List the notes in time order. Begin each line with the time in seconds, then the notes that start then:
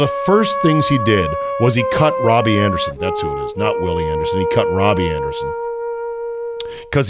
0.00 C#5
1.75 C5
2.34 C#5
2.95 G#4
3.53 A#4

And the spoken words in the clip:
the first things he did was he cut Robbie Anderson. That's who it is, not Willie Anderson. He cut Robbie Anderson because